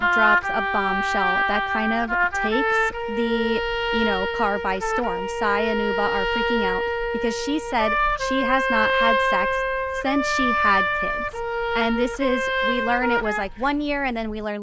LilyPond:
\new Staff \with { instrumentName = "oboe" } { \time 4/4 \tempo 4 = 143 f'4 g'2.~ | g'4 f'8 g'8 a'4 ais'4~ | ais'2.~ ais'8 a'8 | ais'1~ |
ais'2~ ais'8 d''4 c''8~ | c''1 | d''2. ais'4~ | ais'4 c''2 ais'8 gis'8 | }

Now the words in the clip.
drops a bombshell that kind of takes the you know car by storm. Sai and Ubah are freaking out because she said she has not had sex since she had kids. And this is, we learn it was like one year, and then we learn